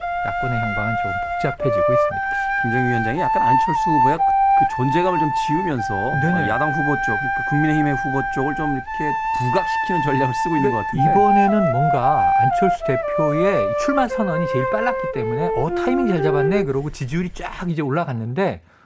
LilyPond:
\new Staff \with { instrumentName = "flute" } { \time 4/4 \tempo 4 = 115 f''2. d''4 | g''2 a''4 ais''16 a''8. | g''4 a''2 g''4~ | g''1~ |
g''4 a''2.~ | a''4 g''4 e''8 f''8 g''4 | f''8 e''8 d''2 c''4~ | c''4 a'4 f'4 g'4 | }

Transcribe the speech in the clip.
야권의 향방은 조금 복잡해지고 있습니다. 김정희 위원장이 약간 안철수 후보야 그, 그 존재감을 좀 지우면서 네네. 야당 후보 쪽, 그러니까 국민의힘의 후보 쪽을 좀 이렇게 부각시키는 전략을 쓰고 있는 그러니까 것 같은데 이번에는 뭔가 안철수 대표의 출마 선언이 제일 빨랐기 때문에 어 타이밍 잘 잡았네 그러고 지지율이 쫙 이제 올라갔는데